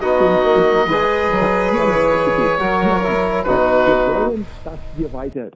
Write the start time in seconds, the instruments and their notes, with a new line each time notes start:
0.00 bassoon B3, trombone D#4, violin F#4, oboe D#5
0.43 bassoon A#3
0.86 bassoon G#3, trombone G#4, violin B4
1.31 bassoon F#3
1.72 bassoon E3, oboe C#5
2.58 bassoon F#3, trombone F#4, violin A#4
3.03 trombone E4
3.43 bassoon B2, trombone D#4, violin F#4, oboe B4